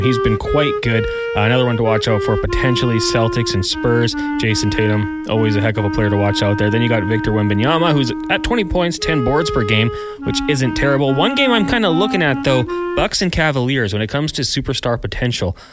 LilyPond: \new Staff \with { instrumentName = "clarinet" } { \time 4/4 \tempo 4 = 147 g'4 gis'4 ais'2~ | ais'8 gis'8 g'4 f'2~ | f'4 dis'4 d'4 dis'4~ | dis'4 d'4 dis'2~ |
dis'1~ | dis'2 gis'2~ | gis'4 cis'4 dis'4 cis'4~ | cis'4 c'4 cis'8 dis'8 f'4 | }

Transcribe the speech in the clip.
He's been quite good. Uh, another one to watch out for potentially Celtics and Spurs. Jayson Tatum, always a heck of a player to watch out there. Then you got Victor Wembanyama, who's at 20 points, 10 boards per game, which isn't terrible. One game I'm kind of looking at though, Bucks and Cavaliers. When it comes to superstar potential,